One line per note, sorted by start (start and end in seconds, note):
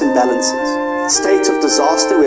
0.00 0.57 C4
0.00 0.56 D#4
0.00 1.11 C5
0.00 1.12 A5
0.57 1.12 D4
0.57 1.12 F4
1.12 2.22 D#4
1.12 1.69 G4
1.12 1.67 A#4
1.12 2.22 G5
1.68 2.22 A4
1.68 2.22 C5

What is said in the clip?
and balances. State of disaster we